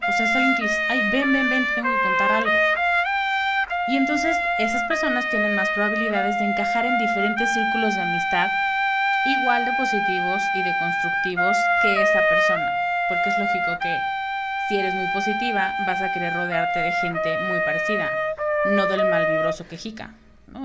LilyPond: \new Staff \with { instrumentName = "trumpet" } { \time 4/4 \tempo 4 = 98 f''4 dis''4 d''4 c''4 | dis''8 f''8 g''4 f''2 | dis''2 f''2 | g''1~ |
g''2~ g''8 f''4 dis''8~ | dis''8 f''2 g''4.~ | g''2. f''4 | dis''2 d''4 dis''4 | }